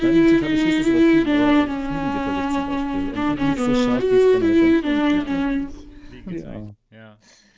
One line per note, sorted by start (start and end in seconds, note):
0.00 0.42 E4
0.42 0.84 D#4
0.84 1.25 E4
1.25 1.66 D4
1.66 3.13 C#4
3.15 3.36 D4
3.37 3.57 C#4
3.57 3.99 B3
3.99 4.41 F#4
4.41 4.82 E4
4.82 5.24 D4
5.25 5.67 C#4